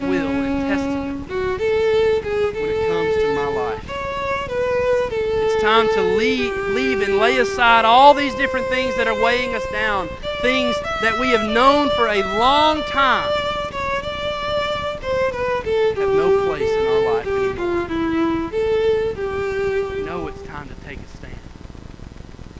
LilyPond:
\new Staff \with { instrumentName = "violin" } { \time 4/4 \tempo 4 = 94 cis'2 fis'8 a'4 gis'8 | a'2 cis''4 b'4 | a'2 g'2 | c''1 |
d''4 e''4 d''4 e''4 | d''4. cis''8 d''4. c''8 | b'8 a'8 g'4 a'4 g'8 f'8 | e'4 a'4 g'2 | }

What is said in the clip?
will and testament when it comes to my life. It's time to leave, leave and lay aside all these different things that are weighing us down, things that we have known for a long time have no place in our life anymore. We know it's time to take a stand.